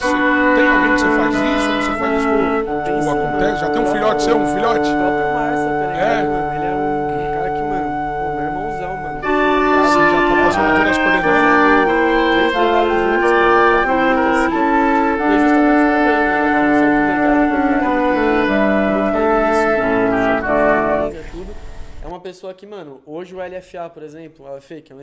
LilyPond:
<<
  \new Staff \with { instrumentName = "flute" } { \time 4/4 \tempo 4 = 91 b'2 e''2 | fis''1~ | fis''1~ | fis''2 a''2 |
g''2. f''8 g''8~ | g''2 a''4 fis''4~ | fis''1 | e''2. d''4 | }
  \new Staff \with { instrumentName = "oboe" } { \time 4/4 fis'2 b'4 a'4~ | a'1~ | a'1~ | a'2 d''2 |
ais'8 c''8 d''4 c''2 | d''4 c''8 ais'8 a'2~ | a'2. b'4~ | b'4 a'4. g'8 fis'4 | }
  \new Staff \with { instrumentName = "clarinet" } { \time 4/4 d'2. cis'4 | d'1~ | d'1~ | d'2 fis'4 f'4 |
dis'4 d'4 e'4 f'4~ | f'4 e'2 d'4~ | d'1~ | d'2 cis'4 a4 | }
  \new Staff \with { instrumentName = "bassoon" } { \time 4/4 b4. a8 gis4 a4 | d1~ | d1~ | d2 d'2 |
dis'4 ais2 a4 | ais4 c'4 cis'4 d'4~ | d'4 d4 d'8 cis'8 b8 a8 | g4 a4 a,4 d4 | }
>>